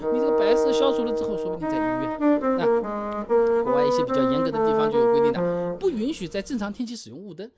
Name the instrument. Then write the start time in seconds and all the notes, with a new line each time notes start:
bassoon
0.00 D#3
1.61 D#4
2.19 D4
2.40 C4
2.60 A#3
2.82 G#3
3.28 A#3
3.64 B3
4.07 C4
4.51 A3
4.91 A#3
5.34 F3